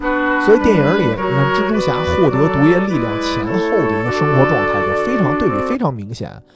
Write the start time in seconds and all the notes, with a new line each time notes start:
0.00 B3 D4 F#4 B4
0.59 G3 B4
1.16 F#3 F#4 A#4 C#5
1.72 B3 B4 D5
2.29 F#3 A4
2.89 G#3 E4 B4
3.45 A3 A4 C#5
4.04 D3 F#4 D5
5.20 D4
5.47 C4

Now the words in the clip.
所以电影里，你看蜘蛛侠获得毒液力量前后的一个生活状态就非常对比，非常明显。